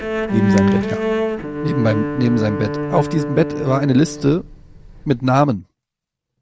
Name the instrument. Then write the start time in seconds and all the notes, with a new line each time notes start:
cello
0.00 A3
0.28 G3
0.82 A3
1.42 D3